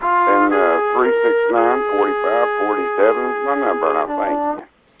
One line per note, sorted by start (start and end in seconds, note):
0.01 0.50 F4
0.50 1.01 G#4
1.02 1.53 A#4
1.56 4.07 G#4
4.07 4.58 D4